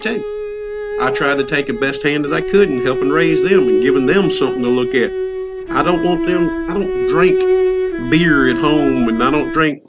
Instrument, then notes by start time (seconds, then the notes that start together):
viola
0.00 G#4
2.25 F#4
5.67 E4
6.79 F#4
7.91 E4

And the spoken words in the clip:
too. I tried to take the best hand as I could in helping raise them and giving them something to look at. I don't want them, I don't drink beer at home and I don't drink